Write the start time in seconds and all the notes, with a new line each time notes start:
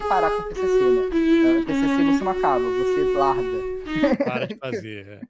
0.00 G#4
0.56 F#4
1.11 E4
1.66 C#4
2.20 F#4
3.86 D#4